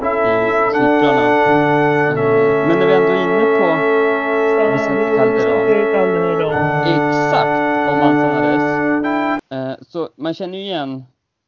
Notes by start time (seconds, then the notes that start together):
0.00 C#4 E4 A4 E5
0.71 D4 F#5
1.45 D3
2.14 A3 C#4 E5
6.50 D3 D4 F#5
7.94 D4
9.03 E4 G5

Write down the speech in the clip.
Det är ju skitbra namn. Eh, men när vi ändå är inne på Vicente Calderón. Calderón. Exakt, och Manzanares. Eh, så man känner ju igen